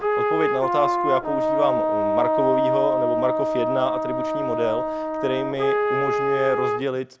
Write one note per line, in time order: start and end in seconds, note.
0.00 0.61 G#4
0.61 1.23 F4
1.23 5.56 D#4
5.59 6.82 G#4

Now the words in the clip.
Odpověď na otázku, já používám Markovovýho nebo Markov 1 atribuční model, který mi umožňuje rozdělit